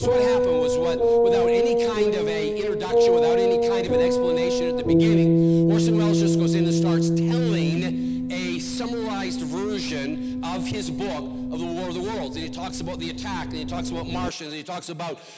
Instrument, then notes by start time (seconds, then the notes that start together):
tuba
0.02 B3
0.99 A#3
1.94 G#3
2.90 A#3
3.88 B3
4.85 E3
7.74 B3